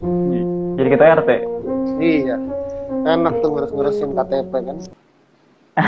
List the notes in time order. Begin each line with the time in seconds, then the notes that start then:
0.01 F3
0.80 A#3
1.65 C4
2.47 C#4
2.88 C4
3.30 A#3
3.70 G#3
4.09 F#3